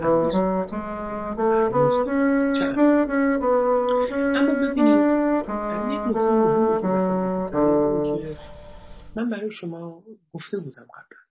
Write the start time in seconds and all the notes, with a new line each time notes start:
0.00 E3
0.32 F#3
0.70 G#3
1.36 A3
1.71 B3
2.05 C#4
2.75 D4
3.07 C#4
3.39 B3
4.08 C#4
4.75 D4
5.47 G#3
6.13 A3
6.82 F#3
7.51 D3